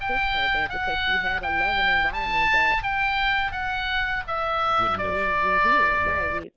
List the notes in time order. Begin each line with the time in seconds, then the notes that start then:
0.00 G5
0.69 F#5
1.42 G5
2.12 A5
2.82 G5
3.51 F#5
4.27 E5
4.98 D5